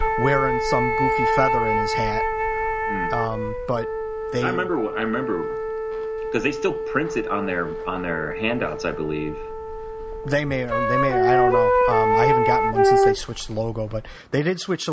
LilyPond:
\new Staff \with { instrumentName = "flute" } { \time 4/4 \tempo 4 = 146 a'1~ | a'1 | b'4 a'2.~ | a'1~ |
a'1~ | a'1~ | a'2 cis''4 fis'4 | b'4 a'2 g'4 | }